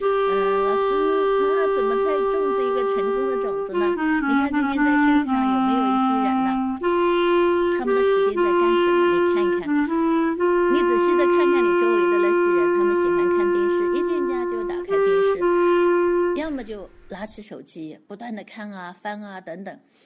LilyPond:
\new Staff \with { instrumentName = "clarinet" } { \time 4/4 \tempo 4 = 117 g'1~ | g'2.~ g'16 f'8 dis'16~ | dis'16 cis'8 d'16 cis'16 d'4 c'4.~ c'16~ | c'4~ c'16 f'2 g'8.~ |
g'16 f'2~ f'8 d'8 e'8.~ | e'16 f'2.~ f'8.~ | f'1~ | f'4 g'4 f'2 | }